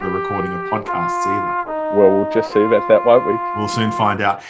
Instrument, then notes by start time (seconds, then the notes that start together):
trombone
0.00 G4
0.87 F4
1.66 D#4
2.50 F4